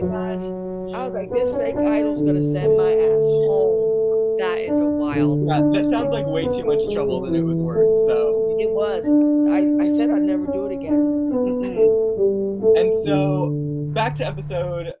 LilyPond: \new Staff \with { instrumentName = "tuba" } { \time 4/4 \tempo 4 = 138 fis2. b8 cis'8 | d'4 d4 a2~ | a2~ a8. d'4 d16~ | d8. d'4 cis'4 b8 a8 gis16~ |
gis16 fis8 e4 a2~ a16~ | a8. d'2.~ d'16 | cis'4 d'4 b4 a4 | g4 a4 d2 | }